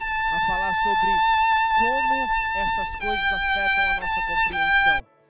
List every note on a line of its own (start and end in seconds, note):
0.00 3.00 A5
3.00 4.00 G5
4.01 4.51 A5
4.52 5.00 G5